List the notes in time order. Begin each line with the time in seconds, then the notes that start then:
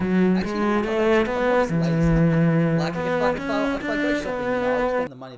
0.00 F#3
0.44 G#3
0.84 A3
1.26 B3
1.69 E3
2.94 B3
3.37 C#4
3.81 D4
4.23 B3